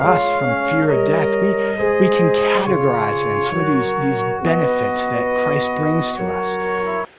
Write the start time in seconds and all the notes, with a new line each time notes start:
0.00 G#3 F4 C#5 F5
0.44 C#4
0.88 G3 A#4 D#5
1.76 G#3 G#4 C5
2.64 C#3 F4 G#4 C#5
3.51 F#3 F#4 A#4
4.41 B3 B4 D#5
6.17 F#3 A#4 C#5
6.84 E4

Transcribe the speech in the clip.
us from fear of death, we, we can categorize then some of these, these benefits that Christ brings to us.